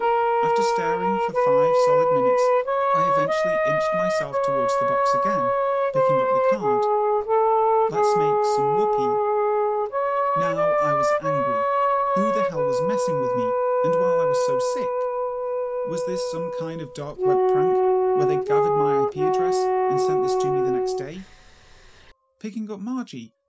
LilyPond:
\new Staff \with { instrumentName = "saxophone" } { \time 4/4 \tempo 4 = 91 ais'2 b'2 | cis''4 dis''4. cis''4.~ | cis''4 c''4 gis'4 a'4 | gis'2. cis''4 |
d''4 cis''2 b'4~ | b'1~ | b'2 fis'2 | gis'4 fis'2. | }